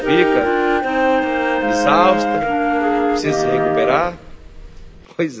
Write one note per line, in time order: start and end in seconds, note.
0.00 0.40 D#4
0.00 0.42 G4
0.00 0.81 A#4
0.00 1.61 G5
0.42 0.83 D4
0.42 0.82 F4
0.81 1.23 C4
0.81 2.43 D#4
0.81 2.41 C5
1.23 1.61 A#3
1.61 2.41 G#3
1.61 3.21 F5
2.41 3.23 A#3
2.41 3.25 D4
2.41 2.81 A#4
2.81 3.21 G#4
3.22 4.03 D#3
3.22 4.05 A#3
3.22 4.02 G4
3.22 4.02 D#5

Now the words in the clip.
fica exausta, precisa se recuperar. Pois